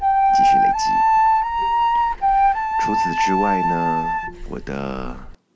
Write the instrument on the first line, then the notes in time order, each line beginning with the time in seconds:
flute
0.00 G5
0.72 A5
1.42 A#5
2.20 G5
2.53 A5